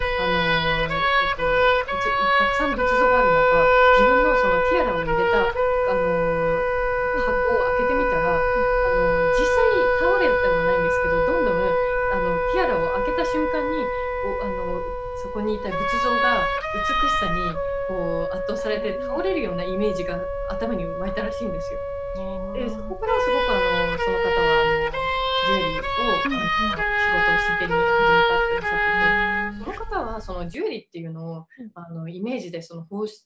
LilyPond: \new Staff \with { instrumentName = "oboe" } { \time 4/4 \tempo 4 = 65 b'4 cis''8 b'8 cis''4 b'4~ | b'4. ais'8 b'2~ | b'1~ | b'1~ |
b'4 cis''4 dis''4 cis''4~ | cis''1~ | cis''4 b'4 ais'4 c''4 | cis''8 dis''8 gis'4 ais'4 gis'4 | }